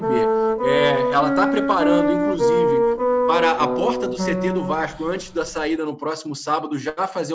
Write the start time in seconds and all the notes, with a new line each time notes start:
0.00 A3
0.57 B3
1.15 C#4
1.78 D4
2.37 A#3
2.96 B3
3.56 B2
4.17 F#3